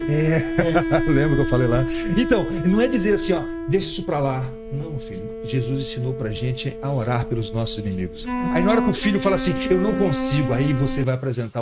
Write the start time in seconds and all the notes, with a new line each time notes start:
0.00 E4
4.13 A3
8.25 B3
9.01 C4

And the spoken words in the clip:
É, lembra que eu falei lá? Então, não é dizer assim, ó, deixa isso para lá. Não, filho, Jesus ensinou pra gente a orar pelos nossos inimigos. Aí na hora que o filho fala assim, eu não consigo, aí você vai apresentar